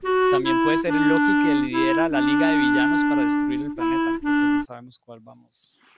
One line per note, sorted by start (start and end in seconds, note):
0.02 0.41 F#4
0.41 0.83 E4
0.86 1.70 D4
1.70 2.09 E4
2.09 3.76 D4
3.76 4.18 E4
4.22 4.64 D4